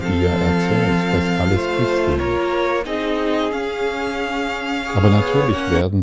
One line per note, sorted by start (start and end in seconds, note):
0.00 1.50 F3
0.00 1.48 C4
0.00 1.52 A4
0.00 2.17 F5
1.48 2.19 A3
1.48 2.81 F4
1.54 2.18 C5
2.17 2.85 A#3
2.17 2.84 A#4
2.17 2.84 C#5
2.84 3.51 C4
2.84 3.51 D#4
2.84 4.83 G#4
2.84 3.52 D#5
3.51 4.84 C#4
3.51 5.14 C#4
3.51 5.52 F5
4.83 5.52 G#4
4.83 5.82 C#5
5.14 5.48 B3
5.50 5.82 A#3
5.50 5.82 C#4
5.50 5.82 F#5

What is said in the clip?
dir erzählst, das alles bist du nicht. Aber natürlich werden